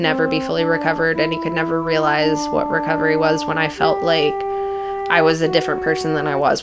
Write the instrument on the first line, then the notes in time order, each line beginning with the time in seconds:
saxophone
0.00 C4
0.53 D4
1.08 E4
2.15 D4
3.75 G4
5.37 F#4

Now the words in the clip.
never be fully recovered and you could never realize what recovery was when I felt like I was a different person than I was